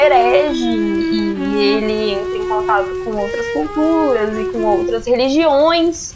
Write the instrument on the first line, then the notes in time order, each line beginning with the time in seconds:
viola
0.00 F#4
0.48 E4
1.35 C#4
1.80 F#4
3.17 A#4
3.63 G#4
4.31 F#4
4.56 F4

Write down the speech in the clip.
herege e ele entra em contato com outras culturas e com outras religiões